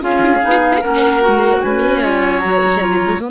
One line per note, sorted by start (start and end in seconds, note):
0.00 0.42 C#4
0.00 0.40 F4
0.00 0.80 G#4
0.00 0.82 F5
0.41 0.82 B3
0.41 0.81 D#4
0.80 1.62 A#3
0.80 1.20 C#4
0.80 1.60 A#4
0.80 1.61 F#5
1.20 2.00 F#4
1.61 2.44 C#4
1.61 2.02 B4
1.61 2.39 G#5
2.02 2.42 F4
2.02 3.22 C#5
2.39 3.22 F#3
2.39 2.79 F#4
2.39 3.19 A#5
2.79 3.19 F4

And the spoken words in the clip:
ça, mais, mais, j'avais besoin